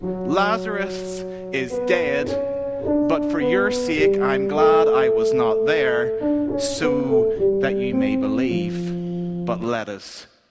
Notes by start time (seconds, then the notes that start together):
0.01 F#3
1.70 B3
2.27 C#4
2.85 D4
3.39 B3
3.98 G3
4.55 A3
6.20 D4
6.50 C#4
6.81 B3
7.08 A3
7.38 G3
7.92 C4
8.49 F3